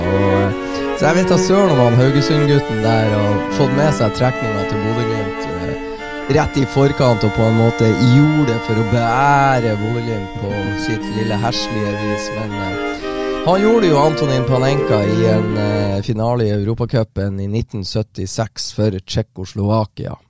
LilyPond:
<<
  \new Staff \with { instrumentName = "violin" } { \time 4/4 \tempo 4 = 120 b'4 cis''2 d''4 | e''4 fis''2 e''4~ | e''1 | f''1~ |
f''1~ | f''4 g''4 ais''4 gis''4~ | gis''4 f''4 dis''4 f''8 dis''8 | d''4 c''2 ais'4 | }
  \new Staff \with { instrumentName = "violin" } { \time 4/4 fis'4. gis'8 ais'4 b'4 | a'2 b'2 | a'1~ | a'4 ais'2.~ |
ais'1~ | ais'2. c''4~ | c''4 ais'8 gis'8 g'4 f'4~ | f'4 g'4 f'2 | }
  \new Staff \with { instrumentName = "viola" } { \time 4/4 dis'4 cis'4 fis'2 | e'4 d'2. | cis'1 | d'1~ |
d'1~ | d'4 dis'2.~ | dis'4 d'4 dis'4 c'4 | ais4. a16 g16 a4 d'4 | }
  \new Staff \with { instrumentName = "cello" } { \time 4/4 b4 ais4 fis4 b4 | cis'4 d'4 b4 g4 | a1 | d'8 c'8 ais2.~ |
ais1~ | ais4 dis'4 g4 gis4~ | gis4 ais4 c'4 a4 | ais4 dis4 f4 ais,4 | }
>>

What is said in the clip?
Og, eh, så jeg vet da søren om han Haugesund-gutten der har fått med seg trekninga til Bodø-Glimt. eh, Rett i forkant og på en måte gjorde det for å beære Bodø-Glimt på sitt lille herslige vis. Men eh, han gjorde jo Antonin Panenka i en uh, finale i Europacupen i 1976 for Tsjekkoslovakia.